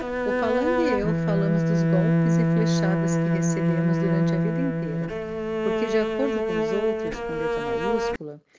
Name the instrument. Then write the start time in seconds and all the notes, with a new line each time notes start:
cello
0.00 B3
1.03 E3
5.08 A3
7.13 A#3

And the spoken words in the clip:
o Palang e eu falamos dos golpes e flechadas que recebemos durante a vida inteira, porque, de acordo com os outros, com letra maiúscula,